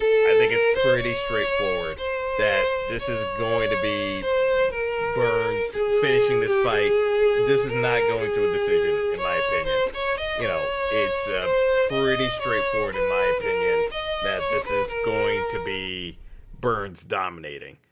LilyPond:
\new Staff \with { instrumentName = "violin" } { \time 4/4 \tempo 4 = 121 a'4 ais'8 c''8 cis''2 | c''2 cis''2~ | cis''8 c''4 ais'2 gis'8~ | gis'4 g'8 gis'2 ais'8~ |
ais'8 gis'2 cis''4 c''8 | cis''8 dis''8 cis''2 c''4 | dis''4 cis''4 b'4 ais'4 | dis''4 cis''8 b'8 ais'2 | }